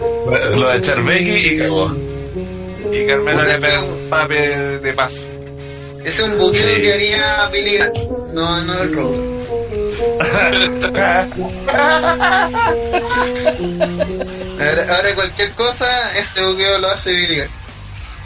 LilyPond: \new Staff \with { instrumentName = "tuba" } { \time 4/4 \tempo 4 = 128 ais4 gis8 fis8 f4 dis4 | cis4 fis4 gis4 cis4~ | cis1~ | cis4~ cis16 gis2 cis'8.~ |
cis'16 gis8 ais8 b8 e4 dis8 b8.~ | b16 ais8 gis8 ais4 b4.~ b16~ | b16 fis8. b2 ais4 | b4 f4 fis2 | }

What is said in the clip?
Lo va a echar Becky y cagó. Y Carmela Un le pega un pape de paso. Ese es un buqueo Sí. que haría Billy Gunn. No, no el Road. Ahora, ahora cualquier cosa, ese buqueo lo hace Gunn.